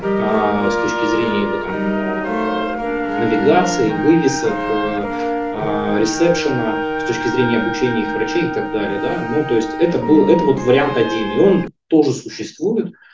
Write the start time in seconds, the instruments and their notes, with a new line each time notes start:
0.00 double bass G3, clarinet G4, oboe A#4, flute D#5
0.29 double bass A3
0.53 double bass A#3, clarinet F4, flute D5
1.12 double bass G#3
1.68 double bass G3, clarinet D#4, flute D#5
2.23 double bass A3, oboe C5, flute F5
2.77 double bass A#3, clarinet D4, oboe A#4
3.07 double bass G#3
3.35 double bass G3
3.62 double bass F3
3.88 double bass D#3, clarinet D#4, flute G5
4.45 double bass G#3, oboe C5, flute F5
5.01 double bass A#3, clarinet D4, oboe A#4
5.54 clarinet D#4, flute G5
5.60 double bass D#3
8.90 double bass D#4
10.00 double bass G3, flute A#5
10.56 double bass G#3, oboe C5, flute G#5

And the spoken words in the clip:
э, с точки зрения его там э, навигации, вывесок, э, ресепшена, с точки зрения обучения их врачей и так далее, да. Ну, то есть это был, это вот вариант один, и он тоже существует.